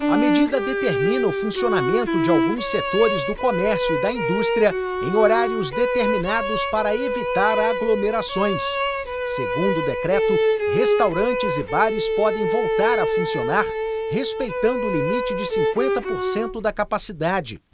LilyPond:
\new Staff \with { instrumentName = "violin" } { \time 4/4 \tempo 4 = 116 d'4 g'2 fis'4 | e'4 cis''4. b'4. | ais'4 fis'2 b'4 | cis''4 b'2. |
cis''4. b'2 a'8~ | a'8 gis'4 b'4 a'4.~ | a'1 | b'2 a'8 g'8 fis'4 | }